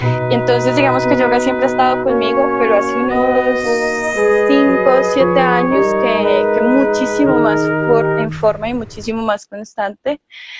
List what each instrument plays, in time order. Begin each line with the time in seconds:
0.00 tuba B2, trombone D#4, horn F#4, trumpet B4
1.03 tuba B3
2.05 tuba A#3, trombone C#4, trumpet C#5
3.09 trombone B3, tuba B3, trumpet D#5
3.63 tuba A#3, trombone D#4
4.13 tuba G#3, trombone G#4, horn B4
4.66 tuba F#3
5.18 tuba F3, trumpet C#5
5.69 tuba G3, trombone D#4, horn A#4
6.17 tuba G#3, trumpet B4
6.73 horn G#4
7.24 tuba D#3, trumpet A#4
7.77 horn G4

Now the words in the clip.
Y entonces digamos que yoga siempre ha estado conmigo, pero hace unos cinco, siete años que, que muchísimo más en forma y muchísimo más constante.